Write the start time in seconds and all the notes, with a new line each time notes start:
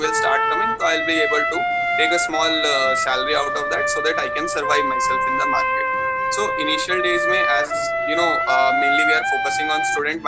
0.02 A4
0.80 E5
1.53 F5
2.31 E5
3.09 D5
4.61 C5
6.88 D5
7.69 E5
8.47 F5
9.22 G5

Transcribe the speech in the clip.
will start coming so I'll be able to take a small uh, salary out of that so that I can survive myself in the market so initial days में as you know uh, mainly we are focusing on student